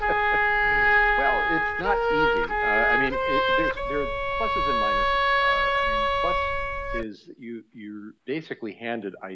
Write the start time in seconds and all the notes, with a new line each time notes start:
0.00 G#4
1.84 A#4
2.49 G#4
3.11 C5
3.75 C#5